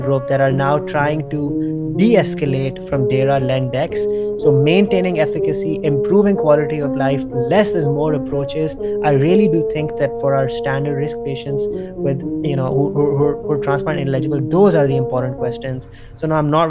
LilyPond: \new Staff \with { instrumentName = "tuba" } { \time 4/4 \tempo 4 = 123 cis'4 fis4 cis4 dis4 | f4 fis4 gis4 cis'4 | gis4 a4 ais8 gis8 g4 | gis4 ais4 c'4 ais8 gis8 |
ais8 c'8 cis'4 gis4 a4 | ais2.~ ais8 gis8 | fis8 f8 dis8 f8 g8 gis8 ais8 gis8 | g8 f8 dis4 gis8 ais8 cis'8 ais8 | }